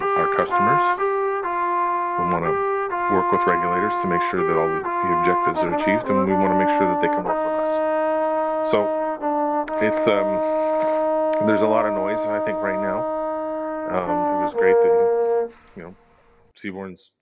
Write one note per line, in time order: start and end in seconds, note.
0.00 0.48 G4
0.50 0.98 F4
0.98 1.43 G4
1.43 2.40 F4
2.43 2.90 G4
2.90 4.35 F4
4.36 4.84 G4
4.84 5.54 F4
5.54 5.67 D#4
5.70 5.79 D4
5.79 6.03 D#4
6.04 6.28 C4
6.28 7.24 D4
7.26 9.20 D#4
9.20 9.67 D4
9.67 14.02 D#4
14.05 14.52 D4
14.52 15.49 A#3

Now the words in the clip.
our customers. We want to work with regulators to make sure that all the, objectives are achieved, and we want to make sure that they can work with us. So it's um, there's a lot of noise. I think right now, um, it was great that you, you know, Seaborn's